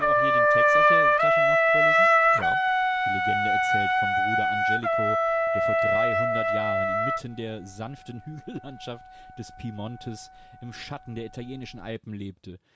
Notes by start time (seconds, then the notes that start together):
0.00 D5
1.18 E5
2.41 F#5
4.82 E5
7.21 F#5